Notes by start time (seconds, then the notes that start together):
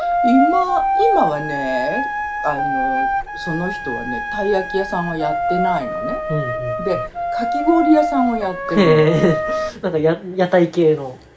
0.00 F5
0.66 G5
1.30 G#5
2.57 G5
3.26 G#5
5.18 F5
5.79 D#5
7.13 F5
8.40 C#5
9.04 D#5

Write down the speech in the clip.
今今はねあのその人はねたい焼き屋さんはやってないのね、うんうん、でかき氷屋さんをやってるなんかや屋台系の